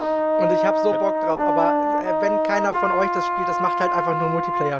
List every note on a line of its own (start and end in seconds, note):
0.00 1.35 D#4
1.37 2.03 D4
2.03 2.71 D#4
2.73 4.74 F4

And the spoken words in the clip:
Und ich habe so Bock drauf, aber äh, wenn keiner von euch das spielt, das macht halt einfach nur Multiplayer